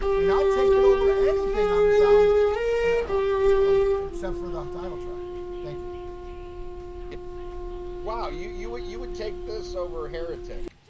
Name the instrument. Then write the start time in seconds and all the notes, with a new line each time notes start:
viola
0.01 G4
1.53 G#4
2.54 A#4
3.07 G4
4.07 F4